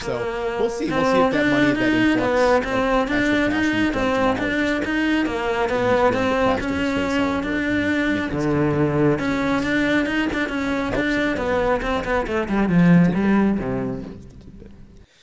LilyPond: \new Staff \with { instrumentName = "cello" } { \time 4/4 \tempo 4 = 137 ais2 c'4 d'4 | dis'4 b4 c'4 d'4 | dis'4 c'4 d'4 dis'4 | ais4 b4 c'4 cis'4~ |
cis'4 d'2 d4~ | d4 cis'4 d'4 dis'8 d'8 | cis'4 d'4 b4 c'8 b8 | a8 g8 f4 g4 c4 | }